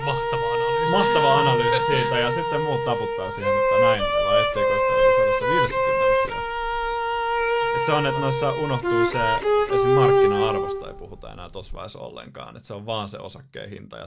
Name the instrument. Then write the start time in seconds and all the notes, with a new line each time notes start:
violin
0.00 A#4
3.40 C5
3.98 D5
4.55 C5
5.40 B4
5.70 C5
6.28 A#4
8.82 F4
9.12 A#4
9.43 G#4
9.69 G4